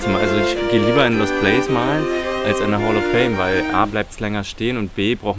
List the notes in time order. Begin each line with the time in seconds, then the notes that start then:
0.00 A3 F4 C5 F5
0.55 A#3 A#4 D5
1.11 B3 D4 G4 G5
1.64 C4 D#4 D#5
1.97 F4
2.21 G4 C5
2.75 D4 F4 A#4 F5
3.31 D#4 G5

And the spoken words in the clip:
zu malen. Also ich gehe lieber in Lost Place malen als in der Hall of Fame, weil A bleibt es länger stehen und B braucht